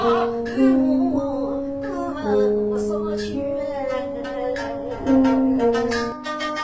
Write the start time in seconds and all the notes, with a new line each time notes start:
0.00 A#3
0.56 C4
1.12 C#4
2.22 G#3
3.32 C#4
5.05 C4
5.57 A#3